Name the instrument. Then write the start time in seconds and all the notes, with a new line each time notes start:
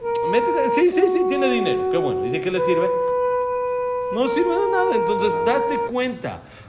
saxophone
0.00 A#4
0.85 F#4
2.54 B4
4.21 A#4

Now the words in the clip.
Métete, sí, sí, sí, tiene dinero, qué bueno. ¿Y de qué le sirve? No sirve de nada. Entonces, date cuenta.